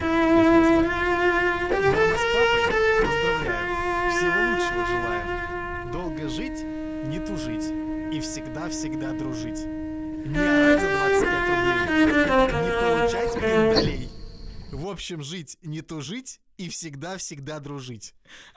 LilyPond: \new Staff \with { instrumentName = "cello" } { \time 4/4 \tempo 4 = 139 e'2 f'2 | g'8 a'8 ais'4~ ais'16 a'8. ais'4 | f'1~ | f'2 dis'2~ |
dis'1~ | dis'1 | d'4 g'4 f'4. dis'8 | d'8 c'8 ais2 a4 | }